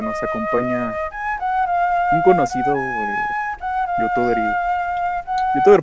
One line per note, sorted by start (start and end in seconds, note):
0.00 1.10 D#5
1.10 1.38 G#5
1.39 1.66 F#5
1.66 2.48 F5
2.48 2.73 F#5
2.73 3.56 G#5
3.60 3.86 F#5
3.86 5.23 F5
5.24 5.77 F#5